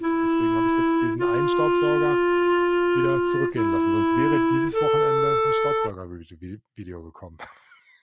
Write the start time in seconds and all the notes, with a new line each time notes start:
0.00 E4
1.17 F4
3.53 E4
4.72 A4